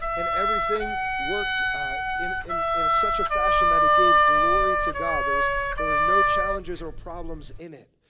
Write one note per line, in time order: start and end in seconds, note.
0.00 0.79 E5
0.79 2.44 F#5
2.48 3.29 E5
3.29 4.93 D5
4.93 5.75 C#5
5.76 6.58 D5